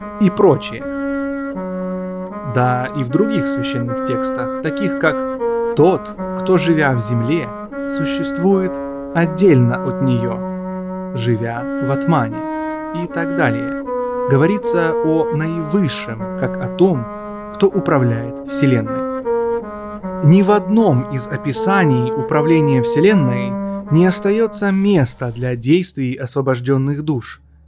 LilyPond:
\new Staff \with { instrumentName = "bassoon" } { \time 4/4 \tempo 4 = 78 gis4 cis'4 fis4 gis4 | cis'4 c'4 cis'8 c'8 ais8 gis8 | fis4 gis4 cis'4 cis4 | fis2. cis'4 |
dis'4 cis'4 b4 ais4 | gis4 fis4 gis4 cis4 | cis'8 c'8 ais8 gis8 fis4 gis4 | a4 ais4 g4 gis4 | }